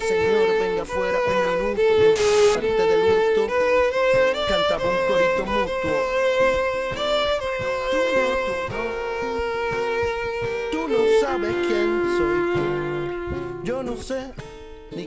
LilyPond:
\new Staff \with { instrumentName = "violin" } { \time 4/4 \tempo 4 = 138 a'2 b'2 | a'4 gis'4 a'2 | b'4 c''4 d''4 c''4~ | c''8 b'8 c''2. |
d''4 c''2. | ais'1~ | ais'4 a'4 f'2~ | f'1 | }